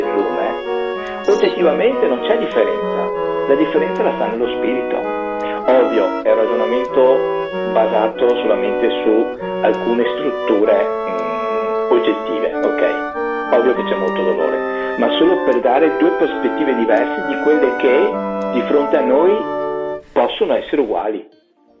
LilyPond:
<<
  \new Staff \with { instrumentName = "clarinet" } { \time 4/4 \tempo 4 = 96 cis''2. dis''4~ | dis''4 cis''2 b'4~ | b'4 e''4 d''4 cis''4~ | cis''4 b'2 cis''4 |
d''4 e''2. | fis''4 g''4 ais''4 a''4~ | a''4 g''2 fis''4~ | fis''4 e''4. d''4. | }
  \new Staff \with { instrumentName = "saxophone" } { \time 4/4 gis'4 fis'2. | b'2 ais'4 fis'4 | gis'4. ais'8 b'2 | ais'4 fis'2 ais'4 |
b'4 cis''2. | d''2. dis''4 | d''8 c''8 b'4 a'2 | b'2 a'2 | }
  \new Staff \with { instrumentName = "horn" } { \time 4/4 f'4 fis'4 cis'8 ais8 b8 dis'8 | gis'2 fis'8 e'8 dis'4~ | dis'4 e'4 fis'4 g'4 | fis'8 e'8 d'2 fis'4~ |
fis'4 a'2.~ | a'4 d'4 g'2 | fis'4 g'4 e'4 d'4~ | d'2 cis'4 fis'4 | }
  \new Staff \with { instrumentName = "bassoon" } { \time 4/4 b4 ais8 gis8 ais8 fis8 b8 ais8 | gis8 fis8 e4 fis4 b,4 | gis4 cis'4 b4 e4 | fis4 b,2 fis4 |
b4 a2. | d'4 ais8 a8 g4 c'4 | d'4 e'4 cis'4 d'8 cis'8 | b8 a8 g4 a4 d4 | }
>>